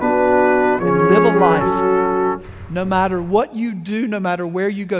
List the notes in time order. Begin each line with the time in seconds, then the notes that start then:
0.00 B3 D4 F#4 B4
0.79 F3 C#4 G#4 C#5
1.40 B4
1.59 F#3 F#4 A4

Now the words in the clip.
and live a life no matter what you do, no matter where you go.